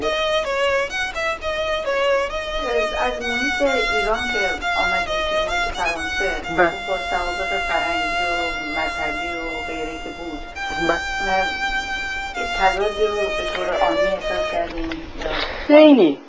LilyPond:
\new Staff \with { instrumentName = "violin" } { \time 4/4 \tempo 4 = 131 dis''4 cis''4 fis''8 e''8 dis''4 | cis''4 dis''2 fis''4 | f''4 fis''4 f''4 dis''4 | f''8 fis''16 gis''16 fis''4 f''2~ |
f''1~ | f''2. g''4~ | g''2. f''4 | dis''2 d''4 dis''4 | }